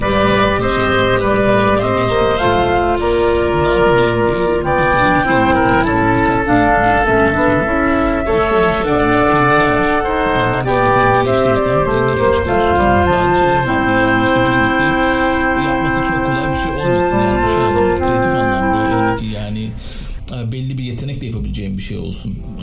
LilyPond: <<
  \new Staff \with { instrumentName = "flute" } { \time 4/4 \tempo 4 = 100 d''4 dis''4 d''4 dis''4 | f''4 d''2~ d''8. g''16~ | g''4.~ g''16 a''4 f''4 e''16~ | e''2~ e''8. fis''4~ fis''16~ |
fis''4.~ fis''16 g''4 e''8 d''8 c''16~ | c''8. f''4 a''4 g''4~ g''16~ | g''1 | a''2 g''2 | }
  \new Staff \with { instrumentName = "oboe" } { \time 4/4 b'4 c''4 b'4 c''4~ | c''4 ais'2~ ais'8. d''16~ | d''8. c''8 ais'8 a'2~ a'16~ | a'4.~ a'16 cis''4 d''4~ d''16~ |
d''8. c''4 d''4 c''4~ c''16~ | c''1~ | c''1~ | c''2.~ c''8 ais'8 | }
  \new Staff \with { instrumentName = "clarinet" } { \time 4/4 g'1 | f'1~ | f'16 d'8 e'2 d'4 cis'16~ | cis'16 d'8 e'4 a'2~ a'16~ |
a'4.~ a'16 g'2~ g'16~ | g'8. f'2 e'4~ e'16~ | e'1 | f'2. e'4 | }
  \new Staff \with { instrumentName = "bassoon" } { \time 4/4 g4 c'4 g4 c'8 ais8 | a4 ais2~ ais8. b16~ | b8. c'4 cis'4 d'4 a16~ | a16 b8 cis'4 a4 d'4~ d'16~ |
d'8. dis'4 b4 c'4 a16~ | a16 ais8 a8 g8 f4 c'4~ c'16~ | c'1 | f8 g8 a8 ais8 c'2 | }
>>